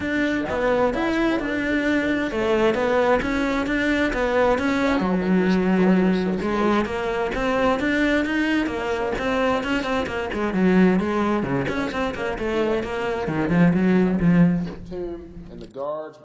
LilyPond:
\new Staff \with { instrumentName = "cello" } { \time 4/4 \tempo 4 = 131 d'4 b4 e'4 d'4~ | d'4 a4 b4 cis'4 | d'4 b4 cis'4 fis4~ | fis2 gis4 ais4 |
c'4 d'4 dis'4 ais4 | c'4 cis'8 c'8 ais8 gis8 fis4 | gis4 cis8 cis'8 c'8 ais8 a4 | ais4 dis8 f8 fis4 f4 | }